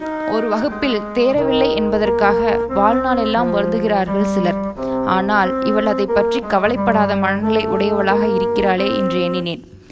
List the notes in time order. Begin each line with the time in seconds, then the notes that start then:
0.00 D#4
0.69 G#3
1.36 D#3
2.02 A#3
2.68 C4
3.35 F3
4.05 G3
4.75 C3
5.41 C4
6.07 A#3
6.41 G#3
6.74 G3
7.41 A3
8.07 A#3
8.76 C4